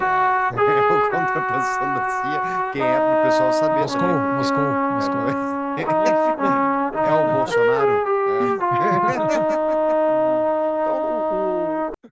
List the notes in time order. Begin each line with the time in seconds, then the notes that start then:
0.00 F#4
0.57 G#4
1.11 F#4
2.79 D#4
3.87 C#4
5.86 D#4
6.37 C#4
6.93 D#4
7.50 A#4
7.78 G#4
8.05 G4
8.60 F4
9.15 D#4